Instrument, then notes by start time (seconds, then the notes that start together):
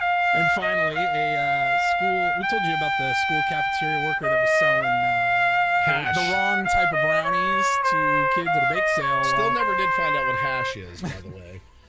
trumpet
0.00 F5
0.61 D#5
0.95 F5
2.42 G5
4.22 D#5
4.81 F5
6.04 F#5
6.64 F5
6.92 D#5
7.23 C#5
7.83 C5
8.45 F5
8.74 D#5
9.01 C#5
9.58 C5